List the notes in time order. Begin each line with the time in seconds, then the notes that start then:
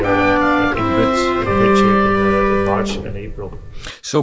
0.00 B3 D4 D5 G5
0.40 F5
0.74 C4 E4 C5 E5
1.11 F4
1.45 G3 G4 D5
2.13 B4